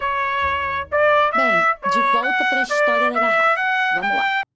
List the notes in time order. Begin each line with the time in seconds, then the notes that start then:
0.00 C#5
0.91 D5
1.32 E5
1.82 C#5
2.22 F#5
2.69 D5
3.14 E5
3.56 F#5
4.02 G5